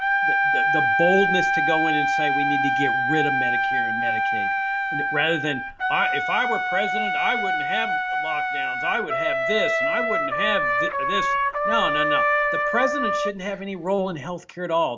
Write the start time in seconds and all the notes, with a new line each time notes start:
0.00 G5
5.79 F#5
9.09 E5
10.30 D5
10.91 C#5
11.53 D5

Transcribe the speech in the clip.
the, the, the boldness to go in and say we need to get rid of Medicare and Medicaid, and rather than I, if I were president, I wouldn't have lockdowns. I would have this, and I wouldn't have th- this. No, no, no the president shouldn't have any role in health care at all.